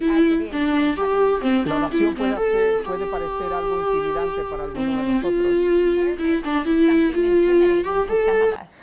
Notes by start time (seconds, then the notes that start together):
0.00 E4
0.52 D4
0.96 G4
1.41 C4
1.67 D4
1.91 E4
2.16 C4
2.36 A4
2.84 G4
4.75 C4
5.22 F4
6.19 E4
6.44 D4
6.65 E4
7.13 F4
7.84 G4
8.08 A4